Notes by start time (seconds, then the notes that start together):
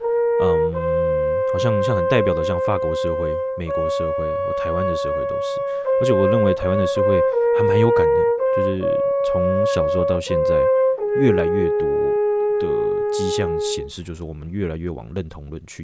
0.00 A#4
0.73 C5
3.66 C#5
5.85 C5
6.59 C#5
6.95 C5
7.32 A#4
8.38 C5
8.79 C#5
10.26 C5
10.98 G#4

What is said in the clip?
嗯，好像像很代表的，像法国社会、美国社会或台湾的社会都是。而且我认为台湾的社会还蛮有感的，就是从小时候到现在，越来越多的迹象显示，就是我们越来越往认同论去。